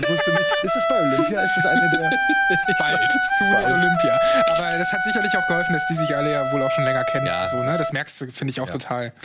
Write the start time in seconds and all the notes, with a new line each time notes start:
0.02 D5
0.65 E5
1.35 F#5
2.01 G5
2.64 F#5
3.29 G5
3.62 F#5
3.95 E5
4.62 F#5
5.95 E5